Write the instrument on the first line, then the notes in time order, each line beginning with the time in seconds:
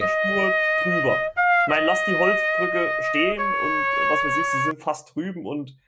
trumpet
0.00 D#5
1.36 F5
1.68 D#5
3.37 C#5